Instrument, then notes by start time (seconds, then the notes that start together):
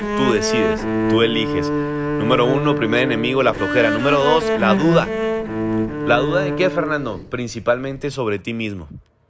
cello
0.00 G#3
0.35 A3
0.81 A2
1.20 D3
3.58 D4
4.00 C#4
4.20 B3
4.40 A3
4.59 G3
4.81 E3
5.04 A3
5.47 A2
5.88 D3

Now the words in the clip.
Tú decides, tú eliges. Número uno, primer enemigo, la flojera. Número dos, la duda. ¿La duda de qué, Fernando? Principalmente sobre ti mismo.